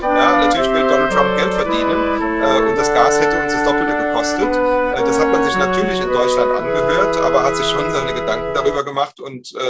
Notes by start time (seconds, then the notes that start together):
0.00 B3 D4 D5 G5
0.30 F5
0.55 C4 G4 C5 E5
1.09 F#3 A4 D5
1.64 G#3 E4 B4
2.19 A3 A4 C#5
2.73 D3 D4 F#5
3.84 D4
4.40 B3 B4
4.96 A#3 C#4 C#5
5.51 F#3 F#4
6.04 B3 B4 D#5
6.58 E3 G#4 E5